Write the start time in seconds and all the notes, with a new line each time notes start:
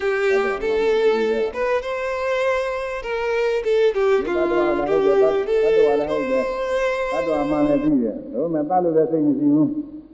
0.00 G4
0.60 A4
1.53 B4
1.82 C5
3.02 A#4
3.64 A4
3.94 G4
4.26 F4
4.86 G4
5.46 A4
6.07 C5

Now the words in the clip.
တတ်တော်မှမှမသိပဲဟာဒုတတ်တော်လည်းဟုတ်တယ်တတ်တော်လည်းဟုတ်တယ်တတ်တော်မှလည်းသိတယ်ဒါပေမဲ့တတ်လို့လည်းသိမရှိဘူး